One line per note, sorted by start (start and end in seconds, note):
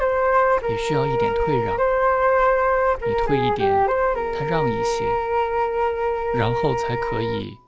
0.00 0.59 C5
0.62 1.77 A#4
1.77 2.96 C5
3.01 3.26 A#4
3.26 3.56 G#4
3.59 3.87 G4
3.87 4.15 C5
4.15 7.41 A#4